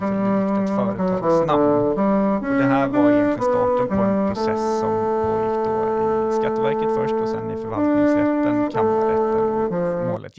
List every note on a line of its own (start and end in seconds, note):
0.00 0.96 G3
0.97 1.21 F#3
1.21 1.45 E3
1.47 1.95 D3
1.95 2.40 G3
2.40 2.89 C#4
2.91 3.38 D4
3.38 3.86 B3
3.89 4.34 G3
4.34 7.73 A3
7.74 8.71 D4
8.72 9.69 A3
9.69 10.17 F3